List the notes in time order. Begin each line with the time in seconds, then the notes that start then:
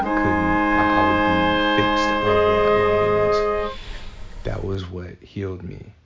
0.00 G#3 D#4 C5 G#5
2.22 G#4 D#5